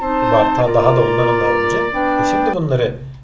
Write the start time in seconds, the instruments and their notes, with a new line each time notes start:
0.00 bassoon C4, clarinet D#4, oboe C5, flute A5
0.62 bassoon A#3, clarinet F4, oboe D5, flute A#5
1.91 bassoon B3, clarinet D4, flute G5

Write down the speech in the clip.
var. Ta daha da ondan daha önce. E şimdi bunları